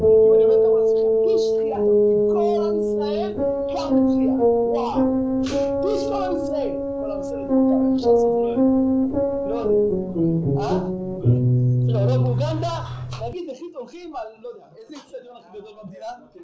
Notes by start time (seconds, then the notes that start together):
0.00 A3
1.74 G#3
3.36 C#4
3.88 C4
4.38 A#3
4.95 C4
5.50 C#4
7.48 C4
8.02 A#3
8.55 C4
9.12 C#4
9.63 G#3
9.89 F#3
10.14 E3
10.45 C#3
10.69 F#3
11.24 B2